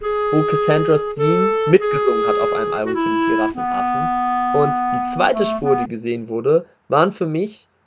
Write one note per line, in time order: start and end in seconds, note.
0.01 1.16 G#4
1.16 1.75 A4
1.78 2.81 G#4
2.83 2.94 F#4
2.94 3.53 E4
3.54 5.30 B3
5.31 5.60 A3
5.61 5.86 B3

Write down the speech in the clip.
wo Cassandra Steen mitgesungen hat auf einem Album für die Giraffenaffen. Und die zweite Spur, die gesehen wurde, waren für mich